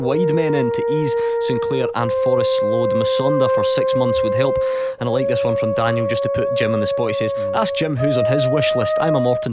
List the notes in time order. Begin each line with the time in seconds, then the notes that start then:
0.00 A#4
1.98 C5
4.98 C#5
7.97 D#5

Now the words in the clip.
wide men in to ease Sinclair and Forrest's load. Musonda for six months would help. And I like this one from Daniel just to put Jim on the spot. He says, mm. Ask Jim who's on his wish list. I'm a Morton